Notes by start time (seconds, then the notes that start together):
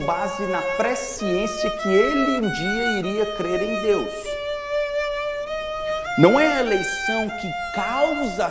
0.00 C#5
1.19 D#5
1.79 E5
2.42 F#5
3.02 D#5
4.25 D5
5.46 D#5
6.04 F5
6.64 G5
7.28 F5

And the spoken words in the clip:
base na presciência que ele um dia iria crer em Deus. Não é a eleição que causa a